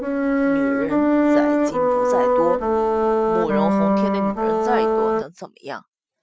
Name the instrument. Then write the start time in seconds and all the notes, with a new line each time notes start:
bassoon
0.00 C#4
0.88 D4
1.72 B3
2.60 A3
3.47 G3
4.35 A3